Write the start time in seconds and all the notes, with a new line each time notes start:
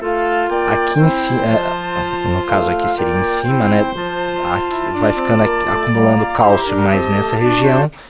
0.00 A3 F4 A4 F5
0.48 A#3 D5 G5
0.97 C4 E4 C5
1.46 F3 F4 A5
2.46 A3 F5
2.95 A#3 D5 G5
3.43 C4 E4 C5
3.93 F3 F4 A5
4.45 F4
4.69 E4
4.93 D4 D5
5.14 C4
5.42 A#3
5.67 A3
5.91 G3 A#3 A#5
6.16 F4
6.40 E4 G4 C5
6.63 D4 A#4
6.88 C4 D#5 A5
7.12 A3
7.39 D4 F#4 D5
7.63 C5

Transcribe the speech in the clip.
aqui em cima, é, no caso aqui seria em cima, né, aqui, vai ficando aqui, acumulando cálcio mais nessa região